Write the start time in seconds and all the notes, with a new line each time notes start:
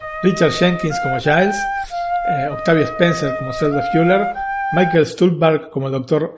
0.00 D#5
0.89 F5
1.24 G5
1.90 F5
2.49 D#5
3.71 F5
4.34 G5